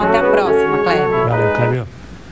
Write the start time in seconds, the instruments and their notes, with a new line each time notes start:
0.00 tuba F#3, trombone A3, horn C#4, trumpet F#4
0.20 tuba G#3, trombone B3
0.42 tuba A3, trombone C#4, horn F#4, trumpet C#5
0.67 tuba G#3
0.87 tuba F#3, trombone F#4, horn A4
1.11 trombone E4
1.30 tuba G#3, trombone D#4, horn G#4, trumpet B4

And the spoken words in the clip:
Até a próxima, Clébio. Valeu, Clébio.